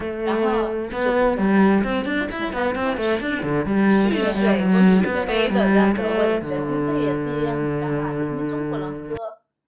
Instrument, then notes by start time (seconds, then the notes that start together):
cello
0.00 A3
0.92 B3
1.37 G3
1.83 C4
2.05 D4
2.31 E4
2.53 B3
2.75 C4
2.96 A3
3.20 D4
3.42 D3
3.65 G3
4.12 A3
4.35 G3
4.57 F#3
5.05 B3
5.27 A3
5.49 G3
5.96 A3
6.41 D3